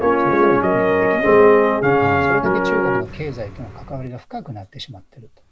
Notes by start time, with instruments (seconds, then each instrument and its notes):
0.00 tuba A#3, trombone C#4, horn F4, trumpet C#5
0.30 tuba G#3
0.61 tuba F#3, horn A#4, trumpet D#5
1.20 tuba G#3, trombone C4, horn G#4
1.81 tuba C#3, trombone C#4, trumpet F5
2.43 tuba F#3, horn F#4, trumpet A#4